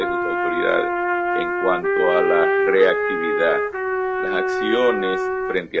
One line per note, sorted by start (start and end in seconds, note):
0.00 1.83 F4
1.83 2.77 G4
2.78 3.72 G#4
3.73 5.59 F#4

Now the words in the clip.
y sus autoridades en cuanto a la reactividad. Las acciones frente